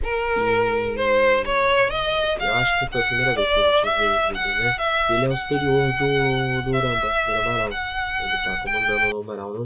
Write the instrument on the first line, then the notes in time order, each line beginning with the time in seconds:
violin
0.03 A#4
0.96 C5
1.45 C#5
1.90 D#5
2.39 F5
2.92 F#5
3.36 D5
3.84 E5
4.34 F#5
4.78 E5
5.30 F#5
6.72 E5
7.71 F#5
8.65 G5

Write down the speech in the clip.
E eu acho que foi a primeira vez que a gente vê ele, né? Ele é o superior do, do Uramba, do Urambaral. Ele tá comandando o Urambaral.